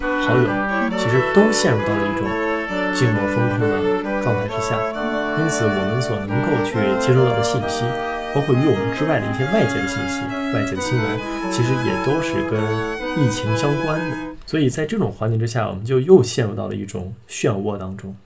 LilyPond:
<<
  \new Staff \with { instrumentName = "violin" } { \time 4/4 \tempo 4 = 134 b'4. cis''8 d''8 e''8 b'4~ | b'4 cis''4 d''8 cis''8 b'4 | a'4 b'4 cis''4 d''4~ | d''2 ais'4 c''4 |
d''4 dis''2.~ | dis''4 f''2 e''4 | fis''4 gis''2. | fis''2 gis''2 | }
  \new Staff \with { instrumentName = "oboe" } { \time 4/4 fis'4 g'4 a'2 | gis'4 a'2~ a'8 g'8 | fis'8 a'8 g'8 fis'8 e'4 fis'4~ | fis'2 g'4 f'4~ |
f'4 g'2 gis'4~ | gis'1 | b'4. a'8 b'8 a'8 b'8 gis'8 | cis''4 b'2. | }
  \new Staff \with { instrumentName = "clarinet" } { \time 4/4 d'4. e'8 fis'2 | e'2 d'2~ | d'2 a2~ | a2 d'4 c'4 |
ais2. c'8 cis'8 | dis'8 c'8 cis'2. | dis'4 e'2.~ | e'4 dis'4 e'4 dis'4 | }
  \new Staff \with { instrumentName = "bassoon" } { \time 4/4 b8 a8 g4 fis8 e8 d4 | e4 a4 fis4 g4 | d8 fis8 g4 a4 d4~ | d2 g4 a4 |
ais4 dis2 gis8 ais8 | c'8 gis8 cis'4 cis4 cis'4 | b8 a8 gis8 fis8 gis8 fis8 e4 | a4 b4 e2 | }
>>